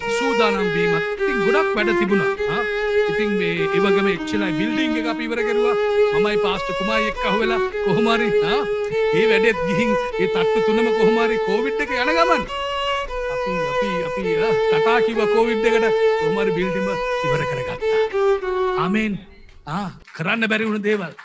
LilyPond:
\new Staff \with { instrumentName = "violin" } { \time 4/4 \tempo 4 = 101 ais'4 gis'4 g'4 f'8 g'8 | gis'2 g'4 dis'4~ | dis'4 gis'2 cis''4 | b'8 fis'8 gis'2 a'4 |
b'4 a'2. | b'4 cis''4 b'2 | a'4. gis'8 a'2 | b'2 a'8 g'8 fis'4 | }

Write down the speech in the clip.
සූදානම් වීමක්. ඉතින් ගොඩක් වැඩ තිබුණා. ඉතින් මේ ඒවගම එච්චලයි බිල්ඩිං එක අපිවර කෙරවා. මමයි පාස්ට කුමයි එක් අහ වෙලා කොහොමරි ඒ වැඩෙත් ගිහින් ඒ තට්ටු තුනම කොහොමරි කෝවිඩ් එක යන ගමන්. අපි අපි අපි ටටා කිව කෝවිඩ් එකට. කොහමරි බිල්ටිම ඉවර කරගත්තා. ආමෙන් කරන්න බැරිවුණ දේවල්.